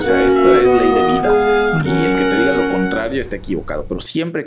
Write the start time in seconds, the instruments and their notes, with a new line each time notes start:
0.00 tuba A#3, clarinet C#4, viola F#4, oboe F#5
0.35 oboe E5
0.62 clarinet B3, tuba B3, oboe D#5
0.91 tuba A#3
1.22 tuba G#3, viola G#4, oboe F5
1.83 tuba F#3, clarinet C#4, viola A#4, oboe F#5